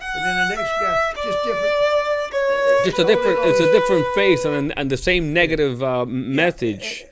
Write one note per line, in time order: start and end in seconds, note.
0.00 0.56 F#5
0.56 1.14 E5
1.15 2.31 D5
2.31 2.89 C#5
2.92 4.65 B4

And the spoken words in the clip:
And then the next guy, it's just different. Uh, just a different, it's a different face and and the same negative uh, message.